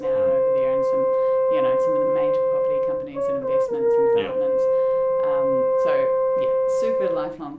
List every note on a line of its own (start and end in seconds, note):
0.00 3.13 C5
3.13 3.42 C#5
3.42 3.68 C5
3.68 4.25 A#4
4.26 7.40 C5